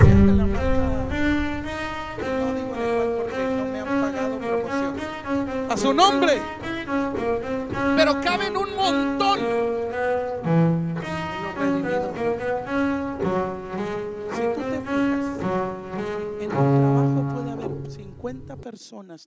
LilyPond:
\new Staff \with { instrumentName = "double bass" } { \time 4/4 \tempo 4 = 109 g4 c'4 d'4 dis'4 | c'4 ais4 c'4 cis'8 c'8 | ais8 cis'8 dis'8 cis'8 c'8 gis8 cis'8 dis'8 | e'8 cis'8 ais8 c'8 cis'4 gis4 |
cis'4 ais4 b4 e4 | dis'4 cis'8 b8 ais8 b8 cis'4 | fis4 gis4 ais8 c'8 cis'4 | fis4 gis4 cis2 | }